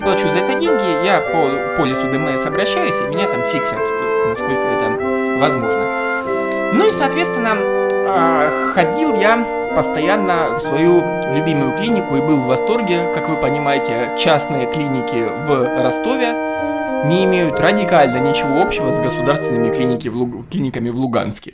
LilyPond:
<<
  \new Staff \with { instrumentName = "trumpet" } { \time 4/4 \tempo 4 = 96 g''4 f''2 e''4 | d''4 e''4 c''4 d''4 | e''4 f''4 e''4 d''4~ | d''4 e''4 f''2~ |
f''4 g''2 f''4~ | f''1~ | f''4 g''2. | f''2 dis''2 | }
  \new Staff \with { instrumentName = "horn" } { \time 4/4 b'4 c''4 d''4. c''8 | b'2 a'4 g'4~ | g'4 a'4 e'4 a'4 | g'2 ais'2~ |
ais'1~ | ais'1~ | ais'2. c''4~ | c''4 ais'8 gis'4 f'8 g'4 | }
  \new Staff \with { instrumentName = "trombone" } { \time 4/4 d'4 a'4 g'2~ | g'4 e'2 d'4 | c'1 | b4 c'4 d'4. dis'8 |
f'4 dis'2 d'4~ | d'1~ | d'4 dis'2.~ | dis'4 d'4 dis'4 ais4 | }
  \new Staff \with { instrumentName = "tuba" } { \time 4/4 g4 a4 b4 c'4 | g4 gis4 a4 b4 | c'4 a4 g4 f4 | g4 c'4 ais8 a8 ais8 c'8 |
d'8 ais8 dis8 f8 g8 dis8 ais4~ | ais1~ | ais4 dis'4. d'8 c'8 ais8 | gis8 f8 ais4 dis2 | }
>>